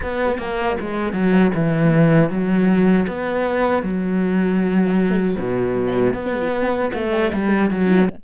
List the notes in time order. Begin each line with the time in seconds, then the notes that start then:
0.02 B3
0.38 A#3
0.80 G#3
1.12 F#3
1.54 E3
2.29 F#3
3.07 B3
3.82 F#3
5.38 B2
6.13 B3
6.93 A3
7.32 G3
7.70 F#3